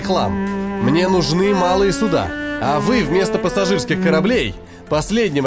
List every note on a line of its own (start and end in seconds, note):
0.00 1.43 G3
1.43 1.81 C4
1.81 2.22 C#4
2.26 2.63 D4
2.63 3.04 G#3
3.04 3.45 A3
3.47 3.88 B3
3.90 4.31 F#3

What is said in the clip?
хлам! Мне нужны малые суда, а вы вместо пассажирских кораблей последним